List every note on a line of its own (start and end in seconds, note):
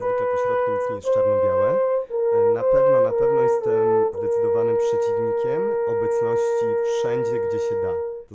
0.00 1.03 B4
1.04 2.07 C5
2.09 2.58 A#4
2.58 3.09 C5
3.09 3.61 A#4
3.61 4.13 A4
4.14 8.28 A#4